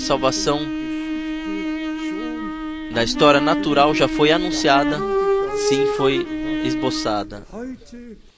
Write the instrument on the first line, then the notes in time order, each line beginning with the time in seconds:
viola
0.00 D#4
3.13 D4
3.69 D#4
4.70 D4
4.96 G4
5.48 G#4
5.99 G4
6.13 F4
6.24 D#4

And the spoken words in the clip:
salvação na história natural já foi anunciada, sim, foi esboçada.